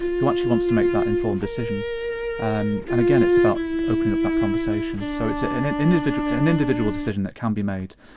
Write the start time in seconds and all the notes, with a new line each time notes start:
0.00 F4
1.41 A#4
2.87 F4
3.55 E4
4.99 D4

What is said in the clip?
who actually wants to make that informed decision. Um, and again, it's about opening up that conversation. So it's an individual an individual decision that can be made